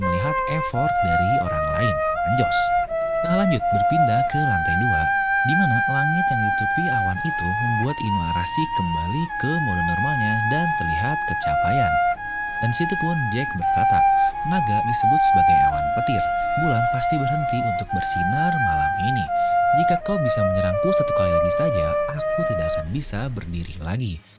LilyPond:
\new Staff \with { instrumentName = "flute" } { \time 4/4 \tempo 4 = 84 c''4 f''4 dis''4 f''4 | e''4 f''4 g''2~ | g''2 gis''4 ais''4~ | ais''4 gis''2. |
f''4 gis''2 g''4 | gis''4 g''4 f''2~ | f''4 g''2 f''4 | dis''4 d''2 dis''4 | }